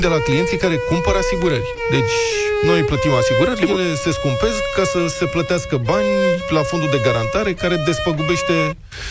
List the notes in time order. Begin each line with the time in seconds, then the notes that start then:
0.02 A#4
0.60 B4
1.76 A#4
2.31 G#4
2.93 C5
3.50 C#5
5.85 C5
6.37 C#5
7.57 D#5
8.18 C#5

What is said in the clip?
de la clienții care cumpără asigurări. Deci, noi plătim asigurări, Sigur. ele se scumpesc ca să se plătească bani la fondul de garantare care despăgubește,